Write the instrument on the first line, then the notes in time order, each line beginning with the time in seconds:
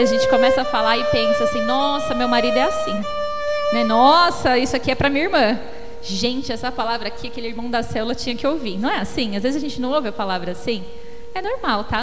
violin
0.00 C5
0.62 D5
1.79 D#5
3.02 D5
4.19 A#4